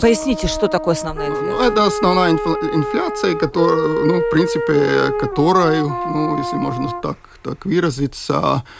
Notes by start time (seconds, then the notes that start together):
0.00 D#4
1.15 G#4
3.56 A#4
4.73 G#4
5.31 F#4
5.87 F4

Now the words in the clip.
Поясните, что такое основная ну, инфляция? Ну, это основная инфляция, которая, ну, в принципе, которую, ну, если можно так, так выразиться,